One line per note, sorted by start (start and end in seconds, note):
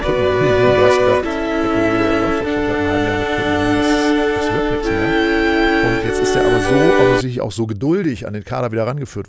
0.00 1.23 B3
0.00 1.22 F#4
0.00 1.23 B4
0.00 1.20 D5
1.22 2.43 C#4
1.22 2.42 E4
1.22 6.63 A4
1.22 2.44 E5
2.43 4.82 D4
2.43 4.83 D4
2.43 4.84 F#5
4.82 6.02 C#4
4.82 6.03 E4
4.82 6.03 G5
6.03 7.21 D4
6.03 6.62 F#4
6.03 7.21 F#5
6.62 7.21 G4
6.62 7.21 B4